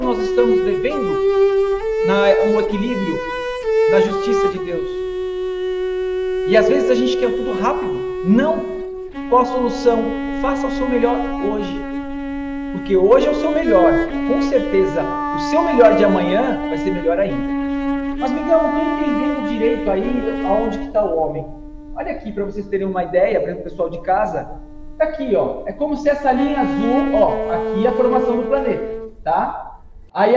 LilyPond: \new Staff \with { instrumentName = "viola" } { \time 4/4 \tempo 4 = 66 fis'4 g'4 a'4 b'4 | a'8 g'8 fis'2.~ | fis'2 cis'2~ | cis'2~ cis'8 d'8 e'8 cis'8 |
d'2. cis'4 | d'2 cis'4 d'4~ | d'1~ | d'4 cis'4 a2 | }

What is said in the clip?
nós estamos devendo na, no equilíbrio, na justiça de Deus. E às vezes a gente quer tudo rápido. Não. Qual a solução? Faça o seu melhor hoje. Porque hoje é o seu melhor. Com certeza, o seu melhor de amanhã vai ser melhor ainda. Mas, Miguel, não estou entendendo direito aí aonde que está o homem. Olha aqui, para vocês terem uma ideia, para o pessoal de casa. Está aqui, ó. É como se essa linha azul, ó, aqui é a formação do planeta, tá? Aí